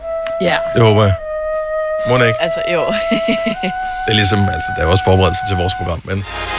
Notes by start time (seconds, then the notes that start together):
0.00 E5
1.18 D#5
2.35 E5
3.53 F#5